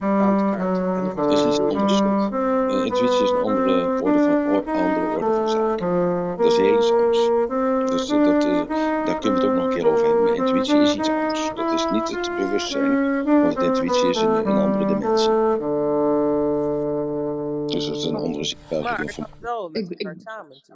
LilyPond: \new Staff \with { instrumentName = "bassoon" } { \time 4/4 \tempo 4 = 104 g4 fis4 d4 g4 | c'4 b4 c'4 d'4 | dis'4 a4 f4 ais4~ | ais4 c'4 d'4 dis'4 |
c'4 ais4 c'8 d'8 dis'4 | e'4 f'4 cis'4 d'8 c'8 | b8 a8 g4 a4 d4~ | d1 | }